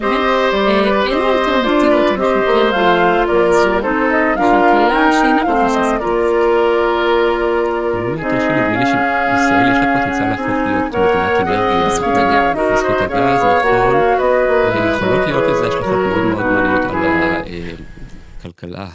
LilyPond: <<
  \new Staff \with { instrumentName = "flute" } { \time 4/4 \tempo 4 = 110 dis''4 d''4 dis''4 d''4 | dis''4 f''4 d''4 c''8 dis''8 | f''4 g''4 f''8 dis''8 d''4~ | d''2. dis''4 |
f''2~ f''8 fis''8 gis''4 | fis''2 f''4 dis''4 | f''4 fis''8 f''8 dis''4 e''8 dis''8 | cis''2 b'2 | }
  \new Staff \with { instrumentName = "oboe" } { \time 4/4 c''4. b'8 c''4. b'8 | c''2 ais'4 a'4 | ais'2 c''4 ais'4~ | ais'2. gis'4~ |
gis'1 | cis''4 dis''4 cis''4 ais'8 c''8 | cis''2 b'2~ | b'4 ais'4 fis'4 gis'4 | }
  \new Staff \with { instrumentName = "clarinet" } { \time 4/4 g'2. f'4 | g'4 f'2 dis'4 | f'4 dis'4 c'4 f'4~ | f'2. dis'4 |
cis'2. dis'4 | ais'4 gis'2 fis'4 | gis'4 fis'2 e'8 fis'8 | gis'4 fis'8 e'8 dis'4 e'4 | }
  \new Staff \with { instrumentName = "bassoon" } { \time 4/4 c'4 g4 c'4 d'4 | c'8 ais8 a4 ais4 c'4 | d'4 dis'4 a4 ais4~ | ais2. c'4 |
cis'2. c'4 | ais4 c'4 cis'4 dis'4 | cis'8 b8 ais4 b8 ais8 gis8 fis8 | e4 fis4 b,4 e4 | }
>>